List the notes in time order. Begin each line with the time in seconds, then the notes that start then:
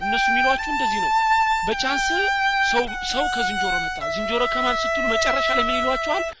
0.00 G5
0.58 A5
1.71 G5
2.87 F#5
4.00 E5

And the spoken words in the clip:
እነሱ የሚሏችሁ እንደዚህ ነው። በ chance ሰው ሰው ከዝንጀሮ መጣ። ዝንጀሮ ከማን ስትሉ መጨረሻ ላይ ምን ይሏቸዋል